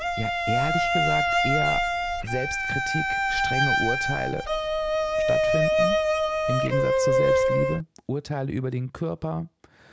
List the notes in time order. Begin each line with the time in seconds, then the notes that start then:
0.00 F5
2.26 G5
4.46 D#5
6.70 C5